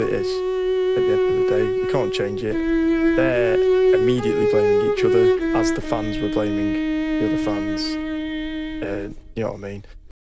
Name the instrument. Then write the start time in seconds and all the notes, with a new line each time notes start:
viola
0.00 F#4
2.52 E4
3.33 F#4
4.18 G#4
4.96 F#4
5.38 E4
5.82 D#4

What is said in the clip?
it is. at the end of the day. We can't change it. They're immediately blaming each other as the fans were blaming the other fans. Uh, you know what I mean?